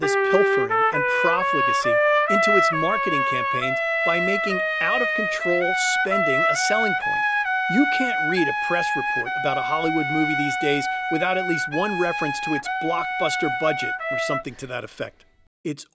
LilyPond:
\new Staff \with { instrumentName = "trumpet" } { \time 4/4 \tempo 4 = 133 g'4. a'8 b'4 cis''4 | d''4 e''4 cis''2 | e''2 dis''2 | e''8 fis''4 e''4 fis''4 gis''8~ |
gis''8 fis''2 gis''4.~ | gis''8 fis''2.~ fis''8~ | fis''2 gis''2 | fis''2. e''4 | }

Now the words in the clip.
this pilfering and profligacy into its marketing campaigns by making out of control spending a selling point. You can't read a press report about a Hollywood movie these days without at least one reference to its blockbuster budget or something to that effect. It's